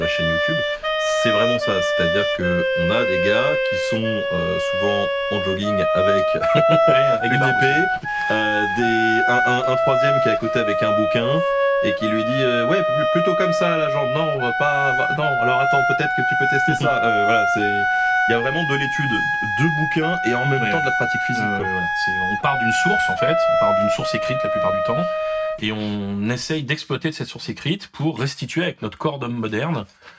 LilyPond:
\new Staff \with { instrumentName = "clarinet" } { \time 4/4 \tempo 4 = 75 d''4 dis''4 d''4 c''4~ | c''4 cis''2 dis''4 | e''4 fis''4 gis''4 fis''4 | e''4 dis''4 cis''4 dis''4~ |
dis''2 fis''4 f''4 | fis''4 f''4 fis''4 gis''4~ | gis''4 fis''2 gis''4 | fis''4 e''4 dis''2 | }